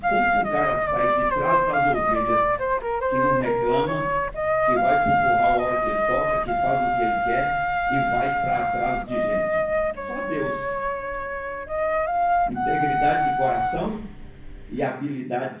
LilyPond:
\new Staff \with { instrumentName = "flute" } { \time 4/4 \tempo 4 = 139 f''4 dis''4 d''4 c''4 | f''8 dis''8 d''4 c''8 ais'8 c''4 | ais'4 cis''4 dis''4 f''4~ | f''4 dis''2 f''4~ |
f''1~ | f''4 dis''2 cis''4~ | cis''2. dis''4 | f''4 fis''2. | }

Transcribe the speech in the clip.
como que um cara sai de trás das ovelhas, que não reclama, que vai para o curral a hora que ele toca, que faz o que ele quer e vai para trás de gente? Só Deus. Integridade de coração e habilidade